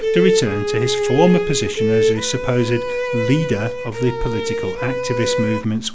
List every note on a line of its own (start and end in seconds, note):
0.00 0.43 A4
0.44 1.74 G#4
1.75 2.16 A4
2.16 3.90 B4
3.92 4.76 A#4
4.76 5.63 B4